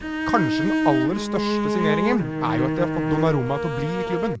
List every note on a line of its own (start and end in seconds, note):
0.00 1.09 D#4
1.10 2.19 G#3
2.20 3.27 D#3
3.27 4.35 A#3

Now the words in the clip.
kanskje den aller største signeringen er jo at de har fått Donnarumma til å bli i klubben.